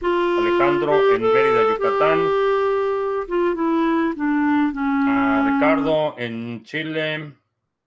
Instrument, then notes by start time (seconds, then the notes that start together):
clarinet
0.01 F4
0.88 G4
1.19 A4
1.78 G4
3.28 F4
3.54 E4
4.15 D4
4.72 C#4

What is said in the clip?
Alejandro en Mérida, Yucatán. Ricardo en Chile.